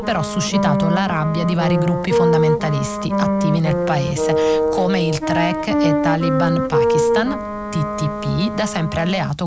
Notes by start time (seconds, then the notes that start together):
0.00 G#3
0.50 G3
1.04 G#3
1.56 F3
2.08 A#3
2.58 G#3
3.08 G3
3.63 F3
4.14 D#3
5.20 D#4
5.68 D4
6.18 C4
6.71 A#3
7.24 G#3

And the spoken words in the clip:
però suscitato suscitato la rabbia di vari gruppi fondamentalisti attivi nel paese, come il TREC e Taliban Pakistan, TTP, da sempre alleato